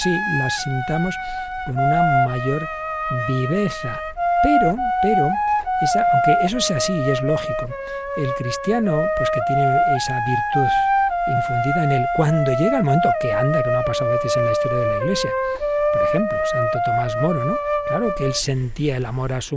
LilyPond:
\new Staff \with { instrumentName = "flute" } { \time 4/4 \tempo 4 = 104 gis''4 fis''2 f''4 | dis''2.~ dis''16 f''8.~ | f''16 fis''4 gis''8 fis''8 f''4 dis''8.~ | dis''4~ dis''16 cis''2 dis''8.~ |
dis''16 f''4 gis''4 g''4 f''8.~ | f''4~ f''16 e''4 f''8 dis''4~ dis''16 | d''2 c''4 d''4 | dis''4 f''8 dis''8 d''2 | }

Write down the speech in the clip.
sí, las sintamos con una mayor viveza. Pero, pero, esa, aunque eso sea así y es lógico, el cristiano, pues que tiene esa virtud infundida en él cuando llega el momento que anda, que no ha pasado a veces en la historia de la Iglesia, Por ejemplo, Santo Tomás Moro, ¿no? Claro que él sentía el amor a su